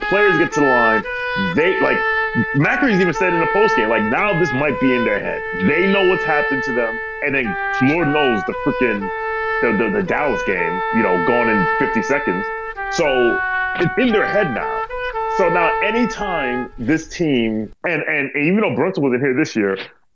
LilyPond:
\new Staff \with { instrumentName = "oboe" } { \time 4/4 \tempo 4 = 115 gis'4 a'4 b'4 a'4~ | a'4 fis'8 gis'8 a'2 | gis'4 b'4 a'2~ | a'2~ a'16 g'4 fis'8.~ |
fis'16 b'4 a'2 b'8.~ | b'16 a'2.~ a'8.~ | a'8 g'8 fis'2 g'4 | a'8 b'8 a'2 gis'4 | }